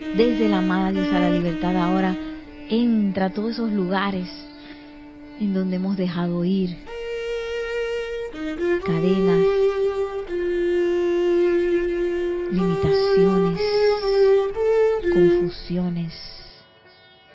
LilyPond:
\new Staff \with { instrumentName = "viola" } { \time 4/4 \tempo 4 = 124 dis'2 d'4 dis'4~ | dis'4 d'2.~ | d'1~ | d'2~ d'16 ais'4.~ ais'16~ |
ais'4~ ais'16 dis'8 f'8 g'4.~ g'16~ | g'4~ g'16 f'2~ f'8.~ | f'2 g'2 | gis'4 g'4 a'4 f'4 | }